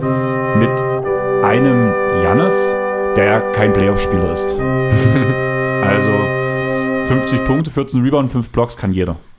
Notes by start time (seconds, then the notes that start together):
0.00 C3 C4 G4 D#5
1.02 G3 B3 D5
4.57 C3 C4 D#5
6.60 C4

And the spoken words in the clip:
Mit einem Jannis, der ja kein Playoff-Spieler ist. also 50 Punkte, 14 Rebound, 5 Blocks kann jeder.